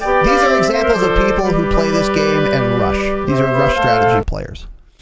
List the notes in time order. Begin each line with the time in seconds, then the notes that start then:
0.00 B3 G4 D5 G5
0.26 F5
0.42 C4 E5
0.71 A4 C5
0.83 A#4
0.93 F3 A4 D5
1.41 G3 G4 B4
3.27 C4 C5 E5
3.51 B3
3.74 A3 A4 F5